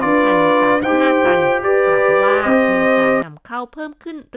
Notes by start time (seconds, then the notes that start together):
0.00 D4 F4 B4 D5
0.81 D#4 G4 C5 G5
1.24 F4
1.61 G4 B4 D5
2.42 C4 C5 D#5